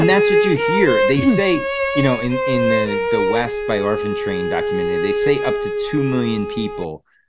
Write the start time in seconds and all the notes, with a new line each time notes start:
0.00 G#4
0.56 A#4
0.84 C5
1.15 C#5
2.29 C5
2.86 A#4
3.44 G#4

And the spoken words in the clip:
and that's what you hear. They say, you know, in in the the West by Orphan Train documentary, they say up to two million people